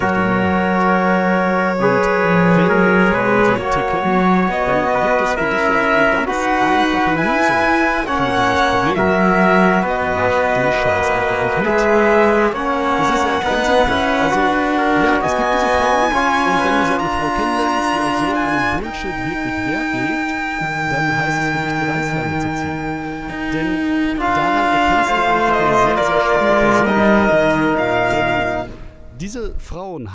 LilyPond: <<
  \new Staff \with { instrumentName = "violin" } { \time 4/4 \tempo 4 = 67 cis''1~ | cis''4 dis''4 e''4 fis''4 | gis''4 fis''4 e''4 dis''4~ | dis''4 e''4 fis''2~ |
fis''4 gis''2 ais''4~ | ais''8 gis''8 g''2.~ | g''2. f''4~ | f''8 dis''8 d''4 dis''4 f''4 | }
  \new Staff \with { instrumentName = "trumpet" } { \time 4/4 ais'2 b'4 ais'8 b'8 | cis''4. b'8 ais'4 b'4~ | b'4 cis''4 ais'4 b'4~ | b'2 cis''4 b'4~ |
b'8 ais'8 dis''4 cis''8 b'8 ais'4~ | ais'1~ | ais'1 | c''4 ais'2. | }
  \new Staff \with { instrumentName = "trombone" } { \time 4/4 fis'2 gis'2 | fis'2 e'4 fis'4 | e'4 cis'4 fis'2~ | fis'4 gis'4 cis'4 dis'8 e'8 |
fis'2 f'2~ | f'4 dis'2.~ | dis'2. f'4~ | f'2 dis'2 | }
  \new Staff \with { instrumentName = "cello" } { \time 4/4 fis2~ fis8 f8 fis8 gis8 | ais8 fis8 b4 cis'4 dis'4 | e'4 ais4 fis4 b4 | ais4 gis4 ais4 b8 cis'8 |
d'4 b4 cis'4 d'4~ | d'4 dis'2 dis4~ | dis2 dis'4 d'4 | a4 ais8 gis8 g8 dis8 ais,4 | }
>>